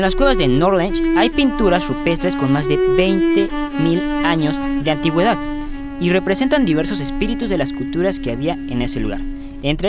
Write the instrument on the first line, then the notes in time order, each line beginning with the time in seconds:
viola
0.00 F#4
0.89 E4
1.32 D4
2.18 C#4
2.61 F#4
3.05 E4
3.50 D4
3.70 C#4
3.94 D4
4.40 C#4
4.84 D4
5.70 C#4